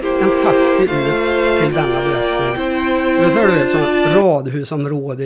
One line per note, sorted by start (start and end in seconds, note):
0.00 0.85 A#3
0.00 0.85 E4
0.00 0.85 G4
0.00 0.86 C5
0.85 1.70 A3
0.85 2.54 F4
0.85 1.71 C5
0.85 1.70 F5
1.71 2.55 A#3
1.71 2.57 D5
1.71 3.39 G5
2.55 3.39 C4
2.55 3.39 E4
2.55 3.81 C5
3.39 4.22 D4
3.39 4.22 F4
3.39 4.22 A5
3.81 4.22 D5